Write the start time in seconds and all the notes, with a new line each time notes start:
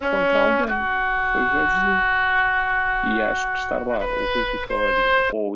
0.00 C#4
0.68 F#4
3.99 B4
4.68 C5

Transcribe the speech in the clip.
contra alguém, que foi Jorge Jesus. E acho que estar lá o Rui Vitória, ou